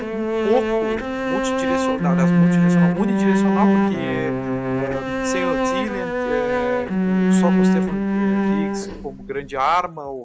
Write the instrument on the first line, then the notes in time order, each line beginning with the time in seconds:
cello
0.00 A3
1.00 C4
1.99 F3
2.95 G3
3.93 C3
4.93 C4
5.87 B3
6.89 F#3
7.90 G3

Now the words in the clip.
um pouco multidirecional, aliás, multidirecional, unidirecional, porque Uh, sem o Thielen, uh, só com o Stefan uh, Diggs como grande arma, o